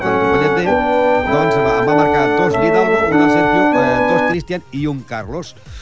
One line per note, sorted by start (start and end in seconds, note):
0.00 0.63 F#3
0.00 0.62 C#4
0.00 0.65 A4
0.00 0.62 F#5
0.62 1.28 B3
0.62 1.24 D4
0.62 1.25 B4
0.62 1.88 G5
1.25 1.87 C#4
1.25 1.87 E4
1.25 3.72 A4
1.87 2.47 D4
1.87 2.49 D4
1.87 2.49 F#5
2.47 3.10 A3
2.47 3.09 C#4
2.47 3.11 E5
3.10 4.34 D4
3.10 3.71 D4
3.10 3.73 F#5
3.71 4.33 B3
3.71 4.34 B4
3.71 4.34 G#5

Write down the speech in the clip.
del Ripollet B, doncs va marcar dos l'Hidalgo, un el Sergio, eh, dos Cristian i un Carlos